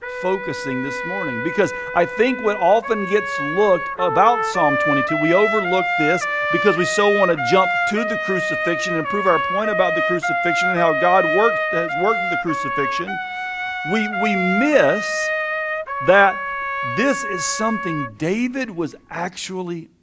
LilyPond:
\new Staff \with { instrumentName = "trumpet" } { \time 4/4 \tempo 4 = 106 b'1~ | b'4 cis''2 a'4 | d''4 e''4 f''4 d''4 | dis''4 f''4 dis''2 |
cis''4 dis''4 f''4 dis''4~ | dis''4 f''4 cis''4 fis''4~ | fis''4 f''4 dis''2 | cis''1 | }